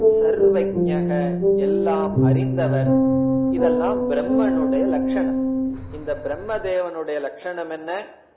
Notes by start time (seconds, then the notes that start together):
0.00 A3
0.38 G3
0.74 F3
1.40 G3
2.15 C3
2.85 C4
3.58 B3
4.27 C4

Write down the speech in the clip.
சர்வஜக எல்லாம் அறிந்தவர். இதெல்லாம் பிரம்மனுடைய லட்சணம். இந்த பிரம்மதேவனுடைய லட்சணம் என்ன?